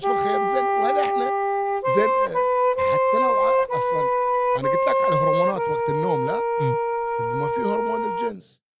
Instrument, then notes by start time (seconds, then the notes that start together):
saxophone
0.01 G4
1.82 C5
2.32 B4
2.74 C5
3.68 B4
4.61 C5
5.55 A#4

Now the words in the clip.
في الخير. زين وهذا إحنا. زين آه، حتى لو أصلا أنا قلت لك على الهرمونات وقت النوم لا. طب ما في هرمون الجنس.